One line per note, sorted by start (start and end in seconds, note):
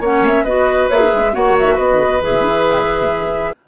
0.00 0.44 A#3
0.00 0.46 C#4
0.00 0.44 C#5
0.00 0.26 F#5
0.26 0.44 E5
0.44 0.88 B3
0.44 0.90 F#4
0.44 1.32 B4
0.44 0.88 D#5
0.90 1.12 A#3
0.90 1.32 G#4
0.90 1.34 E5
1.13 1.35 G#3
1.32 1.78 A#3
1.32 2.20 F#4
1.32 1.74 C#5
1.32 1.56 F#5
1.58 1.78 E5
1.74 2.21 B3
1.74 3.51 B4
1.74 2.22 D#5
2.21 3.53 E3
2.21 3.53 G#4
2.21 3.53 E5